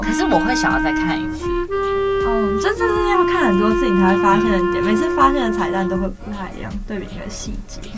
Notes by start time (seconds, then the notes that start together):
0.00 D#4
1.38 F4
1.68 G4
2.76 F4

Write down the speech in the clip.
可是我会想要再看一次。嗯，真正是要看很多次你才会发现的点，每次发现的彩蛋都会不太一样，对比那个细节。